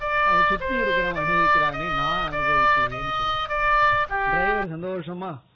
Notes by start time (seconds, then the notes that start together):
0.00 D5
0.60 C5
1.14 D5
1.72 D#5
2.31 D5
2.90 D#5
3.48 D5
4.09 G4